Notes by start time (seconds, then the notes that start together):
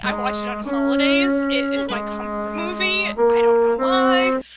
0.03 G#3
0.64 C#4
1.89 G#3
3.16 A#3
3.77 C4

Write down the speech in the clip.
I watch it on holidays. It is my comfort movie. I don't know why.